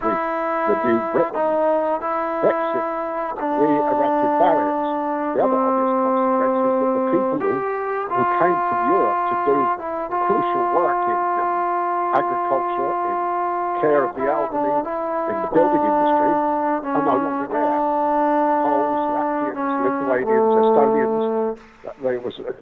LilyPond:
\new Staff \with { instrumentName = "trombone" } { \time 4/4 \tempo 4 = 89 e'2 dis'4 e'4~ | e'4 d'2. | c'2. g'4 | f'2~ f'8 e'8 f'4~ |
f'1~ | f'4 e'8 d'8 e'4 d'4~ | d'4 cis'4 d'2~ | d'4 cis'4 a2 | }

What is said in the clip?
with the new Britain, Brexit re erected barriers. The other obvious consequence is that the people who, who came from Europe to do crucial work in um, agriculture, in care of the elderly, in the building industry, are no longer there. Poles, Latvians, Lithuanians, Estonians, there was a